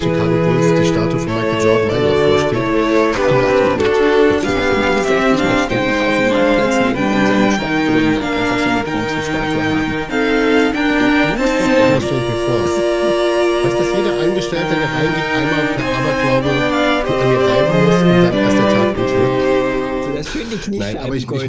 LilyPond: <<
  \new Staff \with { instrumentName = "violin" } { \time 4/4 \tempo 4 = 95 b'2 cis''4 d''4 | cis''4 b'4 a'4 f''4 | e''8 f''8 g''4 f''4 g''4~ | g''4 f''4 g''2 |
f''4 g''4 a''4 ais''4~ | ais''2. g''4~ | g''4 gis''4 g''8 f''8 dis''8 d''8 | dis''4 d''4 c''2 | }
  \new Staff \with { instrumentName = "violin" } { \time 4/4 gis'2 a'2~ | a'4 g'4 fis'4 g'4~ | g'4 c''2 b'4 | ais'1 |
a'4 ais'4 c''4 d''4~ | d''2. ais'4~ | ais'4 c''4 d''4 c''4~ | c''4 b'4 g'2 | }
  \new Staff \with { instrumentName = "viola" } { \time 4/4 e'2. fis'4 | e'4 d'2. | c'8 d'8 dis'4 d'8 c'8 d'4 | dis'4 d'4 dis'2 |
c'4 d'4 dis'4 f'4~ | f'2. dis'4~ | dis'2 d'4 g'4 | gis'8 f'8 d'8 dis'16 f'16 dis'2 | }
  \new Staff \with { instrumentName = "cello" } { \time 4/4 e2 a4 d4 | a4 b8 c'8 d'4 b4 | c'4 gis2 g4 | dis4 ais4 dis2 |
dis'4 d'4 c'4 ais4~ | ais2. dis4 | dis'8 d'8 c'4 b4 c'4 | f4 g4 c2 | }
>>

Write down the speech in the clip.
Chicago Bulls die Statue von Michael Jordan meine davor steht. Auch Nein, gut. Ich habe immer gesagt, ich möchte gerne auf dem Marktplatz neben unserem Stadtgründer einfach so eine Bronzestatue haben. Man muss Ziele ja, haben. Das stelle ich mir vor. Weißt du, dass jeder Angestellter, der reingeht, einmal per Aberglaube an mir reiben muss und dann erst der Tag gut wird? So, das schön die Kniescheiben Nein, aber ich, ich